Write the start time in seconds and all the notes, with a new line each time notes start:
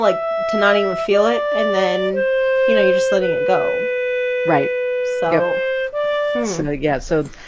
0.00 E5
1.10 D5
2.13 C5
3.19 B4
5.36 C5
5.92 D5